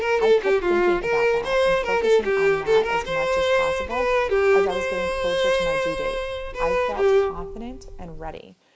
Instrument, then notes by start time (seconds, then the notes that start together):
violin
0.00 A#4
0.20 A4
0.43 G4
0.61 F4
1.01 A#4
1.44 C5
1.83 A#4
2.02 A4
2.24 G4
2.65 A4
2.83 A#4
3.05 C5
3.90 B4
4.29 G4
4.69 C5
6.54 B4
6.96 G4